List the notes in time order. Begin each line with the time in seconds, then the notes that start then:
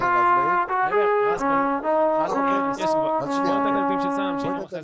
0.00 F4
0.69 F#4
0.91 G#4
1.38 C#4
1.83 D#4
2.33 C#4
2.78 D#4
3.24 C#4